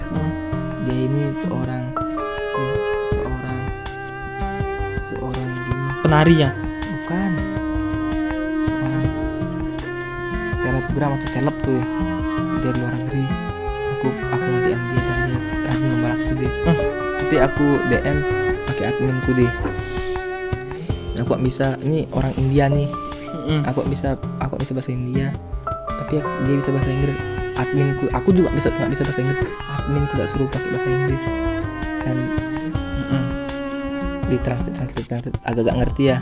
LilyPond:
\new Staff \with { instrumentName = "cello" } { \time 4/4 \tempo 4 = 55 dis'2 gis'4 g'4~ | g'4 f'4 dis'2~ | dis'4 f'4 dis'2 | gis'4 fis'8 f'8 dis'4 gis'8 fis'8 |
f'8 fis'8 gis'8 f'8 fis'4 gis'4~ | gis'1 | fis'2 e'8 fis'8 gis'4 | fis'8 e'8 dis'4 cis'2 | }